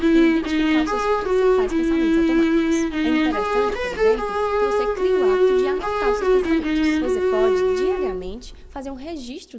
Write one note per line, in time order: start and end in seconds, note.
0.00 0.41 E4
0.45 0.86 D#4
0.86 1.25 G#4
1.25 1.66 F#4
1.70 2.91 E4
2.91 3.32 D#4
3.32 3.73 G#4
3.74 3.95 B4
3.96 4.17 A4
4.17 4.96 G#4
4.96 5.79 F#4
5.82 6.21 G#4
6.21 6.42 F#4
6.44 6.62 E4
6.62 7.03 D#4
7.03 8.27 F#4